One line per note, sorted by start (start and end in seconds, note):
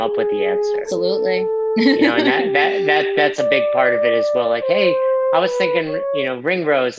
0.00 0.83 G#4
0.84 2.09 A4
2.11 3.36 G4
3.36 4.61 D5
4.61 5.42 C5
5.42 5.83 B4
5.86 6.27 C#5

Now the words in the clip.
up with the answer. Absolutely. You know, and that that that that's a big part of it as well. Like, hey, I was thinking, you know, ring rows.